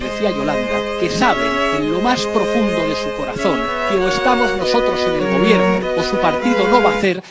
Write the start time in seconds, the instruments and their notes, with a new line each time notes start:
0.00 cello G#3, viola G#4, violin C5 D#5
1.20 cello C#4, violin C#5 E5
1.80 cello G#3, violin D#5
1.86 violin C5
3.34 cello C#4, violin C#5 E5
3.65 cello B3
3.98 cello A#3, viola F#4, violin F#5
4.58 cello B3, violin B4 D#5
5.18 cello F#3, violin A#4 C#5
5.81 cello B3, violin B4 D#5
6.41 cello G#3, viola G#4, violin F5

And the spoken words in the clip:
decía Yolanda, que saben en lo más profundo de su corazón que o estamos nosotros en el gobierno o su partido no va a hacer